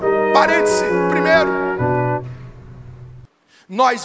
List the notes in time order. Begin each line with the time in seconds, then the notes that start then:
0.00 G3 D#4 A#4 D#5
0.43 G#3 G#4 B4
0.68 F#3
0.87 F3 C#4
1.33 F#3 F#4 A#4
1.77 B2 D4 B4